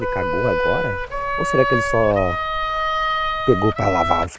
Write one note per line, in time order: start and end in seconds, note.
0.00 1.07 B4
1.10 2.14 C#5
2.14 3.75 D#5
3.75 4.26 E5